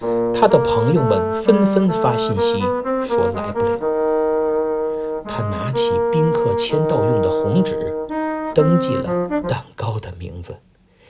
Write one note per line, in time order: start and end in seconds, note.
0.01 0.48 A#2
0.48 0.95 A#3
0.95 1.42 A3
1.45 1.87 G3
1.87 2.35 A3
2.36 2.59 A#3
2.59 2.83 B3
2.83 3.07 C4
3.08 3.32 A#3
3.33 3.54 G#3
3.54 3.77 A#3
3.79 5.22 D#3
5.24 5.71 G#3
5.72 6.67 A#3
6.69 8.08 D#3
8.08 8.56 D#4
8.57 9.05 C4
9.05 9.29 F3
9.29 9.41 D4
9.42 9.53 F3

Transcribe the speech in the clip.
他的朋友们纷纷发信息说来不了。他拿起宾客签到用的红纸。登记了蛋糕的名字，